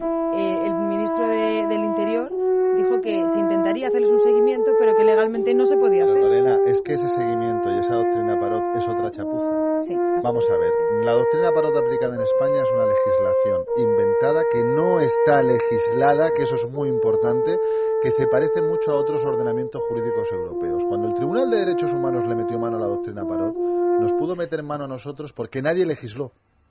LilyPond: \new Staff \with { instrumentName = "horn" } { \time 4/4 \tempo 4 = 79 e'2. fis'4 | e'4 gis'4 a'4 g'4~ | g'4 f'2. | dis'4 f'8 ais'2~ ais'8 |
c''2 ais'2~ | ais'2 a'2~ | a'2 ais'4 f'4~ | f'2~ f'8 e'8 f'4 | }